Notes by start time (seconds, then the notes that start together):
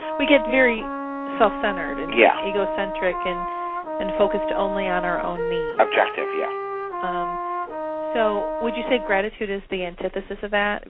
0.00 D#4
0.79 C#4
2.33 D#4
3.10 F4
3.84 D#4
5.35 A#4
5.76 G#4
6.17 G4
6.91 F4
7.69 D#4